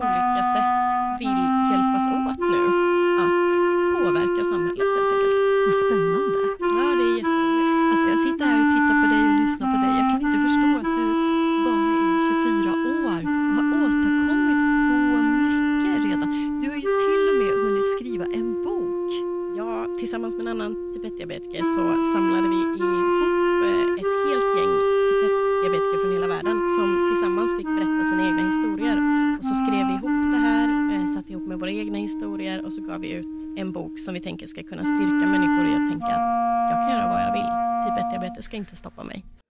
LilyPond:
\new Staff \with { instrumentName = "clarinet" } { \time 4/4 \tempo 4 = 50 b4 c'4 f'2 | g'4. f'8 e'4 d'4 | c'8 d'8 e'2 d'4~ | d'2 g'4 f'4~ |
f'2 e'4 f'4 | g'2 f'4 dis'4 | d'8 c'8 d'4 dis'2~ | dis'4 d'4 ais2 | }